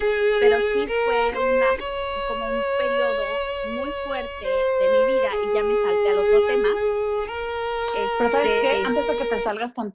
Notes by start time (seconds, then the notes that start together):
0.00 G#4
0.87 A#4
1.34 C5
1.79 C#5
4.44 C5
5.30 G#4
7.28 A#4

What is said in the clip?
Pero sí fue una, como un periodo muy fuerte de mi vida y ya me salté al otro tema. Pero sabes qué, este, antes de que te salgas,